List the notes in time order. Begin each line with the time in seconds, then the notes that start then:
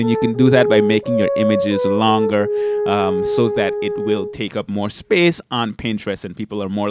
0.00 A4
0.34 G#4
1.03 C#5
1.69 B4
2.04 A4
2.36 G#4